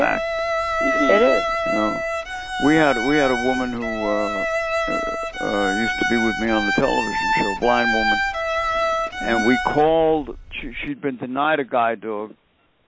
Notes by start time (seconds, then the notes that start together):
0.00 E5
2.25 F#5
3.81 E5
5.32 F#5
6.47 G5
6.82 A5
7.62 G5
8.33 E5
9.11 F#5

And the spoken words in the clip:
fact. hmm it is. You know, we had we had a woman who uh, uh, uh, used to be with me on the television show, blind woman, and we called. She, she'd been denied a guide dog